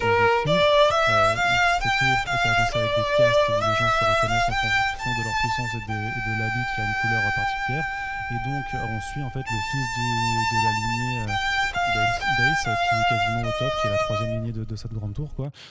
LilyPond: \new Staff \with { instrumentName = "violin" } { \time 4/4 \tempo 4 = 133 ais'4 d''4 e''4 f''4 | g''4 f''4 d''2 | e''4. f''8 g''4 a''4~ | a''4 g''2.~ |
g''1~ | g''4 a''2.~ | a''4 g''4 f''4 g''4 | f''4.~ f''16 dis''2~ dis''16 | }